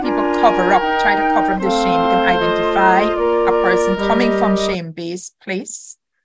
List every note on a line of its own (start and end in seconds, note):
0.00 0.79 D4
0.00 0.80 F4
0.00 1.58 A#4
0.00 0.80 G#5
0.80 1.58 D#4
0.80 1.60 D#4
0.80 1.59 G5
1.58 3.17 A3
1.58 2.37 C4
1.58 3.16 C5
1.58 2.39 F5
2.38 3.96 F4
2.38 3.15 D#5
3.15 3.96 A#3
3.15 4.75 A#4
3.15 3.94 D5
3.96 4.75 G3
3.96 4.75 G4
3.96 4.75 D#5